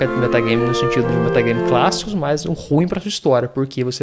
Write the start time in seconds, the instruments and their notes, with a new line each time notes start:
0.00 double bass A3, trombone C4, viola F4, oboe F5
0.29 oboe D#5
0.52 trombone A#3, double bass A#3, oboe D5
1.01 double bass E3, viola G4, oboe C5
1.51 double bass F3, trombone A3, viola F4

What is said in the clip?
metagame no sentido de um metagame clássico, mas um ruim para sua história, porque você